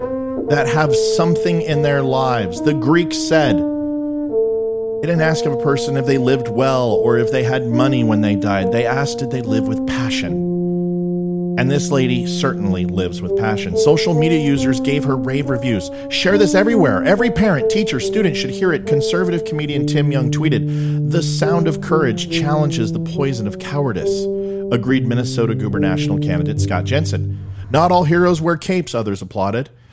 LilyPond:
\new Staff \with { instrumentName = "tuba" } { \time 4/4 \tempo 4 = 70 c'8 ais8 a4 ais4 dis'4 | d'4 a4 ais2 | a4 d'4 ais4 c'4 | f2.~ f8 g8 |
a8 ais8 c'4 cis'4 d'8 c'8 | ais8 a8 g4 a4 d4~ | d4 g8 f8 e4 fis4 | g4 c4 d4 g,4 | }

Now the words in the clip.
that have something in their lives. The Greeks said, they didn't ask of a person if they lived well or if they had money when they died. They asked, did they live with passion? And this lady certainly lives with passion. Social media users gave her rave reviews. Share this everywhere. Every parent, teacher, student should hear it. Conservative comedian Tim Young tweeted The sound of courage challenges the poison of cowardice, agreed Minnesota gubernatorial candidate Scott Jensen. Not all heroes wear capes, others applauded.